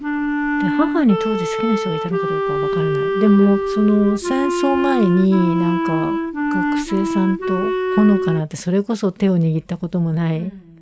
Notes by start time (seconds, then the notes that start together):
0.00 D4
1.06 A4
2.10 G4
4.21 F4
5.28 E4
6.32 D4
6.85 E4
7.38 F#4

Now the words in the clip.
で、母に当時好きな人がいたのかどうかはわからない。でも、その戦争前になんか、学生さんとほのかなって、それこそ手を握ったこともない、うん。